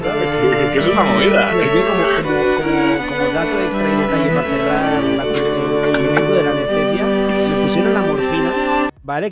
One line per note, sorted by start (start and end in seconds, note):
0.00 0.78 D3
0.00 0.74 A4
0.00 1.48 D5
0.00 0.76 F5
0.76 1.52 G3
0.76 1.49 A#4
0.76 2.23 E5
1.48 2.24 A3
1.48 1.85 A4
1.48 2.23 C#5
1.85 2.22 G4
2.23 2.61 D4
2.23 2.60 F#4
2.23 2.60 B4
2.23 3.72 F#5
2.60 2.97 C#4
2.60 3.00 E4
2.60 2.97 A#4
2.97 3.34 B3
2.97 4.08 D4
2.97 4.83 B4
3.34 3.71 A3
3.71 4.08 G3
3.71 4.82 E5
4.08 4.43 E3
4.08 4.27 C#4
4.29 4.45 B3
4.43 4.80 A3
4.43 5.19 C#4
4.82 5.18 A2
4.82 5.00 A4
4.82 8.16 D5
5.00 5.19 G4
5.18 6.66 D3
5.18 6.69 A3
5.18 6.68 F#4
6.67 8.15 G3
6.67 8.17 B3
6.67 8.90 G4
8.17 8.54 C4
8.17 8.90 C4
8.17 8.90 A5
8.54 8.90 D4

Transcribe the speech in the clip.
es una movida. yo como, como, como, como, dato extra y detalle para cerrar el, el invento de la anestesia, me pusieron la morfina ¿vale?